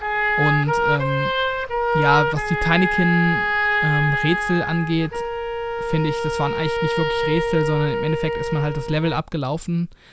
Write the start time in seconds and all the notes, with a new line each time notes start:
0.00 G#4
0.66 A#4
0.99 C5
1.69 A#4
2.35 G#4
5.11 A#4